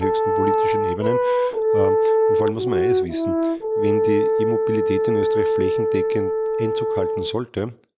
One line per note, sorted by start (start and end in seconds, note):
0.00 1.00 A4
1.00 1.51 B4
1.53 2.55 A4
2.56 3.07 F#4
3.08 3.60 E4
3.60 7.44 A4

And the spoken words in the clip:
höchsten politischen Ebenen. Ähm, und vor allem muss man eines wissen, wenn die E-Mobilität in Österreich flächendeckend Einzug halten sollte,